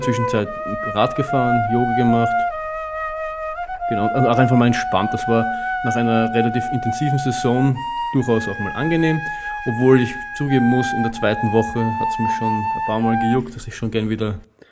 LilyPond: \new Staff \with { instrumentName = "flute" } { \time 4/4 \tempo 4 = 143 b'4 dis''2 f''4 | fis''4 f''4 dis''2~ | dis''8 f''16 fis''16 f''2 fis''4~ | fis''1~ |
fis''2~ fis''8 ais''4 gis''8~ | gis''1~ | gis''4 g''4. gis''4. | a''2. g''4 | }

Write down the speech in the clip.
Zwischenzeit Rad gefahren, Yoga gemacht, Genau, also auch einfach mal entspannt. Das war nach einer relativ intensiven Saison durchaus auch mal angenehm. Obwohl ich zugeben muss, in der zweiten Woche hat es mich schon ein paar Mal gejuckt, dass ich schon gern wieder